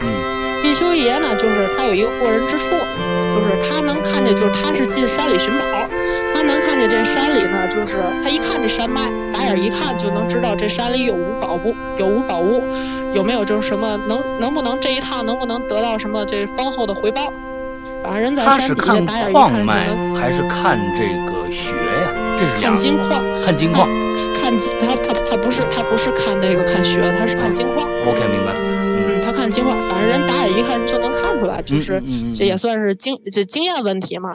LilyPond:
<<
  \new Staff \with { instrumentName = "violin" } { \time 4/4 \tempo 4 = 61 e''4 f''4 e''4 d''4~ | d''4 e''4 c''4 f''4 | g''4 a''2 g''4~ | g''1~ |
g''1 | a''2 f''4 dis''4~ | dis''4 d''4 c''2 | d''4 e''4 f''4 d''4 | }
  \new Staff \with { instrumentName = "oboe" } { \time 4/4 c''4 d''4 c''2 | b'4 c''4 a'2 | c''1~ | c''1~ |
c''1~ | c''2 d''8 c''8 ais'4 | c''4. ais'4. a'4 | ais'2 c''4. ais'8 | }
  \new Staff \with { instrumentName = "viola" } { \time 4/4 g'2. a'4 | g'2 f'2 | e'4 f'2 e'4~ | e'1~ |
e'1 | f'2. g'4 | f'2 g'4 f'4~ | f'4 g'4 f'2 | }
  \new Staff \with { instrumentName = "double bass" } { \time 4/4 c'4 b4 c'4 f4 | g4 c'4 f'8 e'8 d'4 | c'8 ais8 a8 g8 f4 c'4~ | c'1~ |
c'1 | f2 ais8 a8 g4 | a4 ais4 dis4 f4 | ais8 a8 g4 a8 f8 ais4 | }
>>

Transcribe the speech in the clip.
嗯毕修爷呢，就是他有一个过人之处，就是他能看见，就是他是进山里寻宝，他能看见这山里呢，就是他一看这山脉，打眼一看就能知道这山里有无宝物，有无宝物，有没有就是什么能能不能这一趟能不能得到什么这丰厚的回报。反正人在山底下打眼一矿脉看就能还是看这个穴呀？这是俩看金矿，看金矿。看金他他他不是他不是看那个看穴，他是啊看金矿。OK，明白了。嗯，嗯，他看金花，反正人打眼一看就能看出来，就是这也嗯算是经这经验问题嘛。